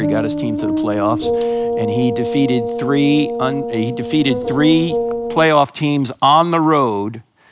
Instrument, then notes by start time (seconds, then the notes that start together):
tuba
0.00 D4
0.58 D#4
1.21 A#3
4.27 B3
4.44 A#3
4.58 B3
4.88 A#3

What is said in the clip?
He got his team to the playoffs, and he defeated three. Un, he defeated three playoff teams on the road